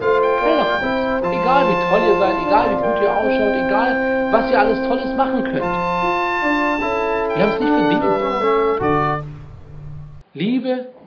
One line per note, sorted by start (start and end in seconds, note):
0.00 0.39 A3
0.00 0.81 F4
0.00 0.40 C5
0.00 0.21 F5
0.22 1.22 G5
0.39 0.79 A#3
0.39 0.80 D5
0.80 1.22 C4
0.80 1.21 E4
0.80 2.40 C5
1.22 2.01 F3
1.22 3.20 F4
1.22 2.82 A5
2.01 2.21 F4
2.22 2.41 E4
2.41 2.61 D4
2.41 3.21 D5
2.62 2.81 C4
2.81 3.21 A#3
2.81 5.61 G5
3.20 5.62 C4
3.20 5.59 E4
3.20 6.41 C5
5.59 6.01 F3
5.59 6.79 F4
5.59 7.29 A5
6.01 6.41 F4
6.41 6.82 D4
6.41 6.81 D5
6.81 7.61 C#4
6.81 7.60 E4
6.81 7.99 A4
7.29 7.59 G5
7.60 8.20 D4
7.60 8.01 D4
7.60 8.00 F#5
7.99 8.39 G3
7.99 8.39 B4
7.99 8.80 E5
8.20 8.30 C#4
8.30 8.40 B3
8.39 8.79 A3
8.39 8.79 C#4
8.39 9.21 A4
8.79 9.20 D3
8.79 9.19 F#4
8.79 9.22 D5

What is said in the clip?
Keiner von uns. Egal wie toll ihr seid, egal wie gut ihr ausschaut, egal was ihr alles Tolles machen könnt. Wir haben es nicht verdient. Liebe